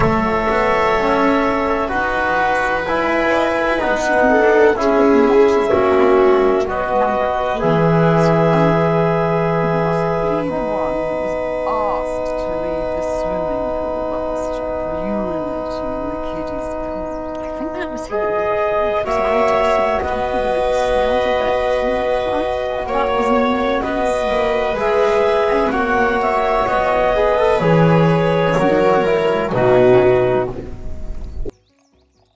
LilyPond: <<
  \new Staff \with { instrumentName = "clarinet" } { \time 4/4 \tempo 4 = 63 e''2 fis''4 gis''4 | fis''4 e''2 dis''4 | e''2. fis''4~ | fis''1~ |
fis''2. dis''4 | e''4 dis''2. | cis''4 dis''4 e''4 fis''8 e''8 | dis''4 cis''2 b'4 | }
  \new Staff \with { instrumentName = "viola" } { \time 4/4 cis''2 b'2~ | b'8 a'8 gis'4 fis'4 b'4~ | b'1~ | b'1~ |
b'1 | cis''4 b'2. | cis''4 b'2 cis''4~ | cis''8 b'4. ais'4 fis'4 | }
  \new Staff \with { instrumentName = "trombone" } { \time 4/4 a'2 fis'4 e'4 | dis'4 e'4 cis'4 fis'4 | gis'2. dis'4~ | dis'1~ |
dis'2. gis'4 | fis'1~ | fis'2 gis'4 fis'4~ | fis'8 gis'16 a'16 gis'4 fis'8 e'8 dis'4 | }
  \new Staff \with { instrumentName = "double bass" } { \time 4/4 a8 b8 cis'4 dis'4 e'4 | b4 cis'4 ais4 b4 | e2. b4~ | b1~ |
b1 | ais4 b2. | ais4 b8 ais8 gis4 ais4 | b4 e4 fis4 b,4 | }
>>